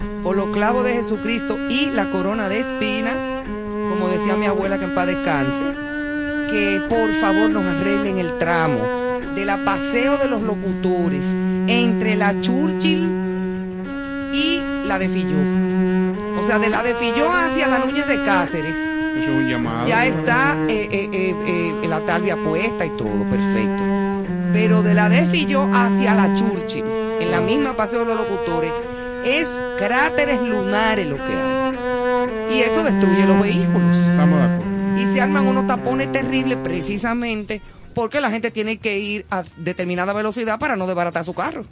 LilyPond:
\new Staff \with { instrumentName = "cello" } { \time 4/4 \tempo 4 = 52 gis4 cis'4 c'4 gis4 | cis'4 d'4 dis'8 cis'8 b4 | cis'4 fis2. | cis'4 fis4 gis8 ais8 c'8 cis'8 |
dis'4 dis4 gis2 | g4 f4 g4 a4 | ais4 b2 c'8 b8 | a8 g8 f4 g4 c4 | }